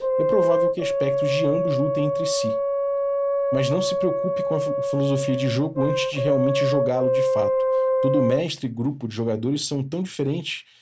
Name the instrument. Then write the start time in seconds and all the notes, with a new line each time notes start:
horn
0.00 C5
0.78 C#5
5.75 C5
6.15 C#5
6.92 C5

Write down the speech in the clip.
é provável que aspectos de ambos lutem entre si. Mas não se preocupe com a filosofia de jogo antes de realmente jogá-lo de fato. Todo mestre e grupo de jogadores são tão diferentes